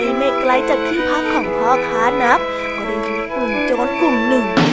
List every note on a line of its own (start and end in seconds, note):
0.00 0.25 C4
0.00 0.95 E4
0.00 0.48 G4
0.00 0.47 E5
0.25 0.48 B3
0.48 0.95 A3
0.48 0.94 C5
0.48 1.41 F#5
0.95 1.41 B3
0.95 1.41 D#4
0.95 1.20 B4
1.20 1.41 A4
1.41 2.36 E3
1.41 2.34 B3
1.41 2.33 G#4
1.41 3.28 E5
2.33 2.81 G#3
2.33 4.65 E4
2.33 2.79 B4
2.81 3.27 A3
2.81 3.27 C#5
3.27 3.50 E4
3.27 3.73 B4
3.27 3.73 G#5
3.52 3.75 D4
3.73 3.96 C#4
3.73 4.65 C#5
3.73 4.65 A5
3.96 4.19 B3
4.23 4.65 A3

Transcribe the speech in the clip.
ไม่ไกลจากที่พักของพ่อค้านักก็ได้มีกลุ่มโจรกลุ่มหนึ่ง